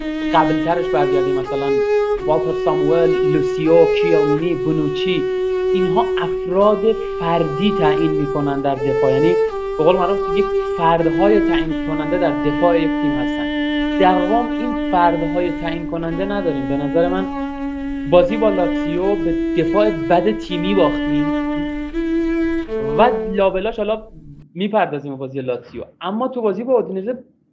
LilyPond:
\new Staff \with { instrumentName = "viola" } { \time 4/4 \tempo 4 = 82 dis'4 fis'4 gis'4 fis'4~ | fis'4 gis'4 fis'2~ | fis'4 g'2. | a'4 g'2 e'4 |
d'1~ | d'2 cis'2~ | cis'4 d'4 e'2 | d'2 e'4 a4 | }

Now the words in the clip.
قبلترش برگردیم مثلا والتر ساموئل لوسیو کیالینی بنوچی اینها افراد فردی تعیین می‌کنن در دفاع. یعنی به قول معروف یک فردهای تعیین کننده در دفاع یک تیم هستن. در روم این فردهای تعیین کننده نداریم. به نظر من بازی با لاتسیو به دفاع بد تیمی باختیم و لابلاش حالا می‌پردازیم بازی لاتسیو اما تو بازی با اودینزه